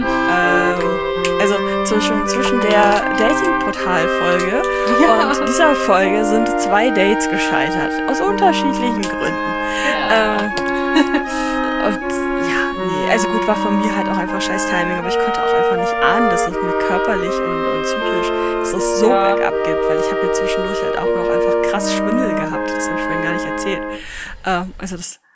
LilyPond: <<
  \new Staff \with { instrumentName = "flute" } { \time 4/4 \tempo 4 = 80 c''2 d''2 | c''4 dis''4 d''4 dis''4 | f''4 g''2 ais''4 | gis''1~ |
gis''4 ais''2 gis''4 | fis''4 f''4 dis''2~ | dis''4 d''4 dis''2 | d''4 dis''4 c''2 | }
  \new Staff \with { instrumentName = "oboe" } { \time 4/4 g'4 c''2 b'4 | g'4 c''4 d''4 c''4 | ais'1 | c''2 cis''4 dis''4 |
cis''2. c''4 | dis''4 d''4 ais'4 c''4~ | c''4 ais'2.~ | ais'2 gis'2 | }
  \new Staff \with { instrumentName = "clarinet" } { \time 4/4 e'8 f'8 g'4. d'8 g'8 f'8 | dis'4 g'2. | f'4 dis'2.~ | dis'2 f'4 dis'4 |
f'4 fis'8 f'8 dis'2 | ais'4. gis'8 g'2 | f'2 g'2 | f'4 dis'2. | }
  \new Staff \with { instrumentName = "bassoon" } { \time 4/4 c8 d8 e8 f8 g2 | c4 c'4 b4 c'4 | d'4 dis'2 g4 | gis2 cis'4 c'4 |
cis'4 fis4 g4 gis4 | ais2 dis'4 c'4 | a4 ais4 dis2 | ais4 g4 gis2 | }
>>